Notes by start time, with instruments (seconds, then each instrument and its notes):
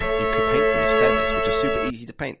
0.00 cello A3, viola A4, violin C#5 E5